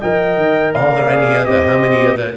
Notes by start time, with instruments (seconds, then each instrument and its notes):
0.00 tuba F3, trombone A#4, horn D#5, trumpet G5
0.36 tuba D#3
0.73 tuba A#3, horn D5, trumpet F5
1.12 trombone G#4
1.44 tuba C4, trombone G4, horn C5, trumpet D#5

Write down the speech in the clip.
Are there any other? How many other?